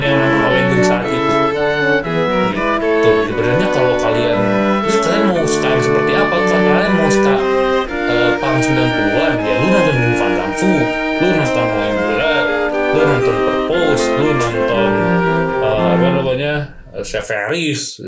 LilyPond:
<<
  \new Staff \with { instrumentName = "oboe" } { \time 4/4 \tempo 4 = 118 a'2 e''4 fis''4 | e''4 d''8 cis''4 b'4.~ | b'8 e''2 d''4.~ | d''2~ d''8 dis''4 f''8~ |
f''8 g''2 gis''4.~ | gis''8 g''2. f''8~ | f''4 g''8 f''8 dis''4 f''8 dis''8 | d''8 c''8 ais'2 a'4 | }
  \new Staff \with { instrumentName = "violin" } { \time 4/4 e'4 fis'4 a'2 | gis'8 ais'8 b'8 a'4 fis'4.~ | fis'8 b'4 a'8 e'8 fis'4.~ | fis'8 a'4 b'4 c''4 ais'8~ |
ais'2~ ais'8 c''4 ais'8~ | ais'2~ ais'8 c''4. | ais'8 gis'8 g'2 f'4~ | f'4 g'2 f'4 | }
  \new Staff \with { instrumentName = "horn" } { \time 4/4 cis'4. d'8 e'4 d'8 cis'8 | b4 e'4. d'4.~ | d'4. cis'4 a4.~ | a8 d'4 g'2 f'8~ |
f'8 dis'2. f'8~ | f'8 dis'2.~ dis'8 | d'2 dis'4 c'4 | ais8 c'8 d'4 c'2 | }
  \new Staff \with { instrumentName = "cello" } { \time 4/4 a8 gis8 fis4 cis4 d4 | e8 fis8 gis8 a4 b4. | a8 g4 a4 d4.~ | d8 fis4 g4 c'4 d'8~ |
d'8 dis'4 d'4 c'4 d'8~ | d'8 dis'4. d'8 c'8 ais8 gis8 | ais4 b4 c'4 a4 | ais8 a8 g8 f8 e8 c8 f4 | }
>>